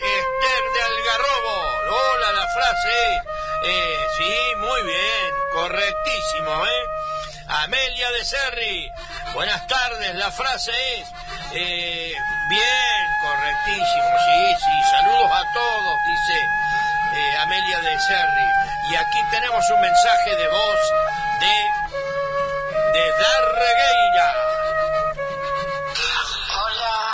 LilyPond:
\new Staff \with { instrumentName = "flute" } { \time 4/4 \tempo 4 = 74 c''4 cis''4 dis''4 f''4 | dis''2 cis''4 dis''4~ | dis''4 f''2.~ | f''2. gis''4~ |
gis''4 f''4 g''4 gis''4~ | gis''2 g''4 gis''4 | f''4 dis''4 gis''4 cis''4 | dis''4 f''4 dis''4 cis''4 | }